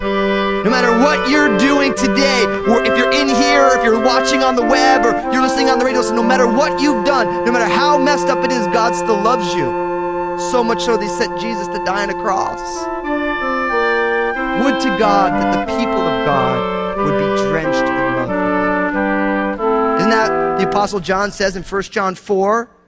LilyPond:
<<
  \new Staff \with { instrumentName = "flute" } { \time 4/4 \tempo 4 = 92 d''1 | e''4 f''4 e''4 f''4 | g''4 a''2.~ | a''1~ |
a''1~ | a''4 g''2 f''4 | e''4 d''2 c''4 | d''4 b'4 a'4 g'4 | }
  \new Staff \with { instrumentName = "oboe" } { \time 4/4 b'4 a'8 b'8 c''4 b'4 | c''4 d''4 c''4 a'4 | c''1~ | c''1~ |
c''1 | d''2 c''4. b'8 | c''2 b'4 g'4 | a'4 g'4 e'2 | }
  \new Staff \with { instrumentName = "clarinet" } { \time 4/4 g'4 a'4 g'8 fis'8 g'4~ | g'2. f'4 | e'4 f'2.~ | f'1~ |
f'1~ | f'2 e'4 d'4 | c'4 a'4 g'4 e'4 | d'2 c'4 b4 | }
  \new Staff \with { instrumentName = "bassoon" } { \time 4/4 g4 fis4 d4 g4 | c'4 b4 c'4 d'4 | c'8 ais8 a8 g8 f2~ | f1~ |
f2. f'8 e'8 | d'8 c'8 ais4 c'4 f8 g8 | a4 fis4 g4 c4 | fis4 g4 a4 e4 | }
>>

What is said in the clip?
No matter what you're doing today, or if you're in here, if you're watching on the web, or you're listening on the radio, no matter what you've done, no matter how messed up it is, God still loves you. So much so they sent Jesus to die on a cross. Would to God that the people of God would be drenched in love for people. Isn't that the apostle John says in 1 John 4,